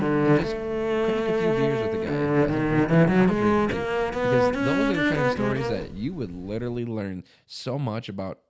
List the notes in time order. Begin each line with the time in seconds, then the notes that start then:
0.00 D3
0.42 A3
2.08 D3
2.48 D#3
2.89 E3
3.08 F#3
3.28 G#3
3.72 A#3
4.13 B3
4.54 C#4
4.94 D4
5.15 B3
5.36 G#3
5.56 A#3